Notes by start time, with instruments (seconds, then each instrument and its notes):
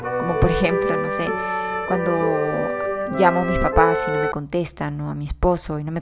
0.00 tuba B3, trombone F#4, horn B4, trumpet D5
0.32 tuba A3
0.64 tuba G3, trombone G4
1.24 tuba F#3, horn A4, trombone A4
1.85 tuba G3, trombone G4, horn B4
2.19 tuba A3, horn C5
2.50 tuba B3, horn D5
2.83 tuba G3
3.09 tuba C4, horn C5, trumpet E5
3.71 tuba A3, trombone A4, trumpet F#5